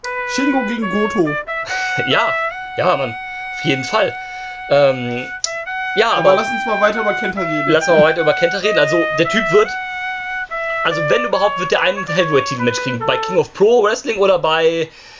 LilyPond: \new Staff \with { instrumentName = "trumpet" } { \time 4/4 \tempo 4 = 143 b'2 cis''4 d''8 e''8 | fis''4 e''4 fis''2~ | fis''1~ | fis''4 e''8 fis''4 g''4.~ |
g''8 fis''4 e''4 g''4 fis''8~ | fis''8 dis''4. e''4 fis''4~ | fis''4 e''4 d''4 cis''4 | b'8 cis''16 d''16 cis''4 b'4 a'4 | }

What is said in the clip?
Shingo gegen Goto. ja, ja, Mann, auf jeden Fall. Ähm, ja, Aber, aber, lass uns mal weiter über Kenta reden. lass mal weiter über Kenta reden. Also, der Typ wird, also wenn überhaupt, wird der einen Heavyweight-Titel-Match kriegen. Bei King of Pro Wrestling oder bei